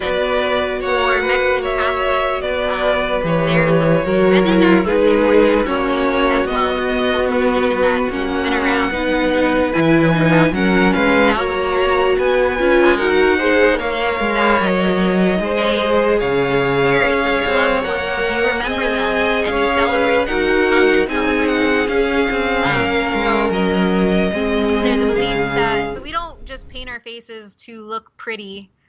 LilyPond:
<<
  \new Staff \with { instrumentName = "violin" } { \time 4/4 \tempo 4 = 74 d''4 fis''4 e''4 d''4 | cis''2 b'4 cis''4 | dis''4 b'4 fis''2 | gis''4 fis''8 f''8 ais''4 gis''4 |
fis''4 f''4 dis''2 | f''2 fis''4 gis''4 | f''4 fis''4 gis''8 fis''8 f''4~ | f''4 dis''2 f''4 | }
  \new Staff \with { instrumentName = "violin" } { \time 4/4 b'4 cis''8 b'8 cis''4 b'4~ | b'4 ais'4 gis'4 fis'4~ | fis'2. b'4~ | b'4 ais'8 b'8 cis''4 b'4 |
ais'8 c''8 cis''2 c''4 | cis''2. dis''4 | cis''8 b'8 ais'4 gis'2 | ais'2 gis'2 | }
  \new Staff \with { instrumentName = "viola" } { \time 4/4 fis'1 | g'4 fis'8 e'8 dis'4 cis'4 | b2 cis'4 dis'4 | e'8 dis'8 cis'4 fis'4. f'8 |
fis'8 gis'8 ais'2 gis'4~ | gis'2 ais'4 gis'4~ | gis'4 fis'4 dis'4 cis'4~ | cis'2 c'4 gis4 | }
  \new Staff \with { instrumentName = "cello" } { \time 4/4 b4 ais2 b4 | e4 fis4 gis4 ais4 | b2 ais4 b4 | e4 fis8 gis8 ais4 b8 cis'8 |
dis'4 ais8 gis8 fis4 gis4 | cis4 cis'8 c'8 ais4 c'4 | cis'4 dis'4 c'4 cis'8 c'8 | ais8 gis8 fis4 gis4 cis4 | }
>>